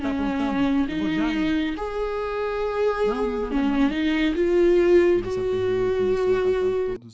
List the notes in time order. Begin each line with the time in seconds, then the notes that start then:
0.00 C#4
0.88 D#4
1.77 G#4
3.51 C#4
3.91 D#4
4.35 F4
5.24 F#4